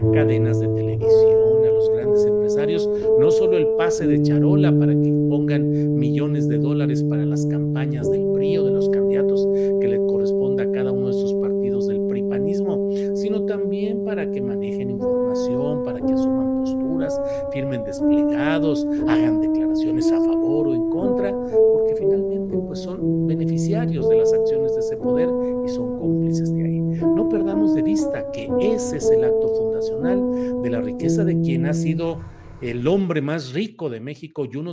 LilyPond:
\new Staff \with { instrumentName = "tuba" } { \time 4/4 \tempo 4 = 60 a,4 a4 gis4 a4 | d1 | g1~ | g2. b4 |
c'4 cis'4 d'4 dis'4 | e'4 b8 a8 g8 fis8 e4 | a4 b4 e4 e'8 dis'8 | cis'8 b8 a4 b4 e4 | }